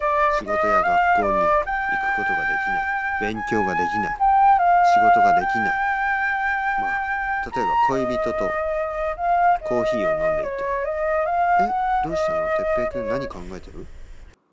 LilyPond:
\new Staff \with { instrumentName = "flute" } { \time 4/4 \tempo 4 = 144 d''4 dis''4 f''4 d''4 | g''1 | gis''2 g''4 f''4~ | f''4 g''2.~ |
g''2 ais''4 dis''4~ | dis''2 f''4 dis''4~ | dis''4 cis''4 dis''4 f''4 | fis''4 dis''2 cis''4 | }